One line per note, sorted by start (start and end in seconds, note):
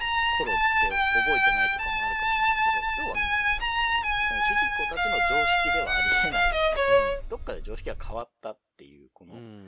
0.00 0.45 A#5
0.46 0.90 A5
0.90 1.78 G5
1.78 3.14 A5
3.14 3.59 G#5
3.60 4.03 A#5
4.03 4.93 G#5
4.96 5.86 F5
5.86 6.31 F#5
6.32 6.52 F5
6.52 6.74 D#5
6.75 7.20 C#5